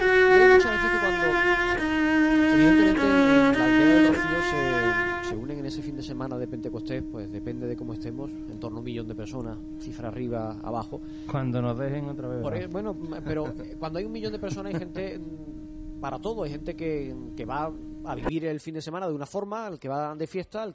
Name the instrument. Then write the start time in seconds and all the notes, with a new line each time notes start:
cello
0.00 F#4
0.59 F4
1.78 D#4
2.97 C#4
3.54 D#4
4.16 F4
5.30 D#4